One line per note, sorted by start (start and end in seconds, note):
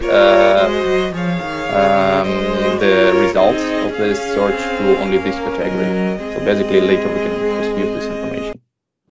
0.00 0.56 A#3
0.00 0.56 F4
0.00 0.55 A#4
0.00 0.57 C#5
0.55 0.84 G#3
0.55 1.12 F#4
0.55 1.11 C5
0.55 1.13 D#5
0.85 1.11 F#3
1.11 1.39 F3
1.11 2.52 G#4
1.11 2.23 C#5
1.11 2.23 F5
1.41 1.69 D#3
1.71 2.25 C#3
2.23 2.81 G#3
2.23 2.78 C5
2.23 2.79 D#5
2.53 2.81 F#4
2.78 3.37 A#3
2.78 3.34 F4
2.78 3.34 A#4
2.78 3.35 C#5
3.34 3.89 C4
3.34 3.90 D#4
3.34 5.04 G#4
3.34 3.91 D#5
3.89 4.45 C#4
3.89 6.16 C#4
3.89 5.60 F5
4.48 5.03 C4
5.03 5.59 A#3
5.03 6.17 A#4
5.60 6.17 F#3
5.60 8.53 D#5
6.16 8.53 G#3
6.16 8.53 C4
6.16 8.53 G#4